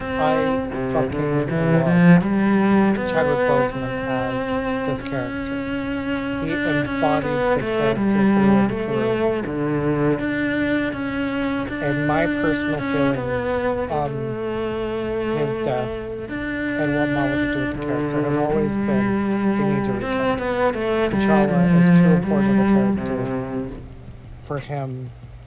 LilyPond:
\new Staff \with { instrumentName = "cello" } { \time 4/4 \tempo 4 = 81 c'4 c8 d8 e8 f8 g4 | b4 c'4.~ c'16 cis'4~ cis'16~ | cis'8. d'8 cis'8 b8 a8 g4 a16~ | a8. d4 d'4 cis'4 d'16~ |
d'4~ d'16 cis'8 b4 a4~ a16~ | a2 d'2 | d4 g2 c'8 b8 | a8 g8 f4 g4 c4 | }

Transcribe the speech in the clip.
I fucking loved Chadwick Boseman as this character. He embodied this character through and through. And my personal feelings on his death and what Marvel should do with the character has always been they need to recast. T'Challa is too important of a character for him